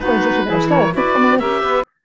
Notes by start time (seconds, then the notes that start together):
0.00 B3 D#4 F#4 B4
0.45 E3 E4 G#4
0.69 A#4 C#5
0.92 E4 F#4 B4 D5
1.18 D4
1.38 C#4 G4 A#4 E5
1.62 B3 B4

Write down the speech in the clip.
alltaf eins og sem verið að slá puttan á þér